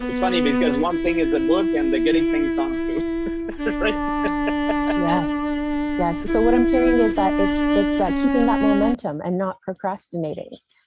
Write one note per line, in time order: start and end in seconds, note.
0.00 0.89 B3
0.90 3.57 E4
3.57 6.26 D4
6.27 7.16 E4
7.16 8.05 D4
8.06 8.95 C#4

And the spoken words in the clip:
It's funny because one thing is the book and the getting things done too. Right? Yes. Yes. So what I'm hearing is that it's it's uh, keeping that momentum and not procrastinating.